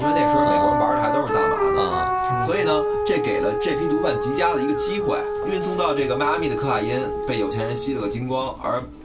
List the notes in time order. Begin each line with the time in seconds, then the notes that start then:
0.00 D4
1.28 A4
1.57 G4
1.89 F#4
2.51 G#4